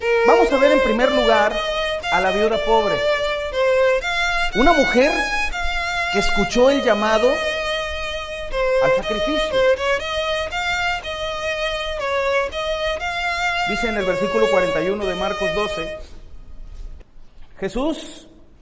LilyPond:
\new Staff \with { instrumentName = "violin" } { \time 4/4 \tempo 4 = 120 ais'4 c''4 d''4 dis''4 | f''8 dis''8 d''2 c''4 | f''4 fis''4 gis''4 f''4~ | f''4 dis''2.~ |
dis''4 c''4 dis''4 c''8 cis''8 | dis''4 f''4 dis''2 | cis''4 dis''4 f''2 | cis''2 dis''2 | }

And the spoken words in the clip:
vamos a ver en primer lugar a la viuda pobre. Una mujer que escuchó el llamado al sacrificio. Dice en el versículo 41 de Marcos 12, Jesús